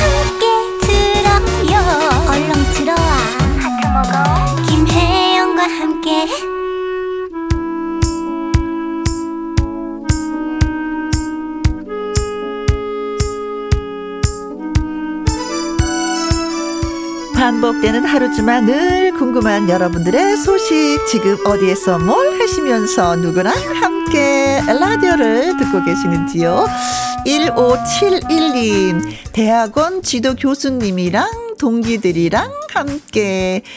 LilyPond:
\new Staff \with { instrumentName = "clarinet" } { \time 4/4 \tempo 4 = 66 fis'1 | b4 e'2 fis'4 | e'2. dis'4~ | dis'4 gis'2. |
dis'4 e'2 d'4~ | d'4 e'4 d'8 a'4 g'8 | fis'2 e'4 d'4 | cis'4 b4 ais4 b8 dis'8 | }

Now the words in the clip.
김혜영과 함께 반복되는 하루지만 늘 궁금한 여러분들의 소식 지금 어디에서 뭘 하시면서 누구랑 함께 라디오를 듣고 계시는지요? 1571님 대학원 지도 교수님이랑 동기들이랑 함께.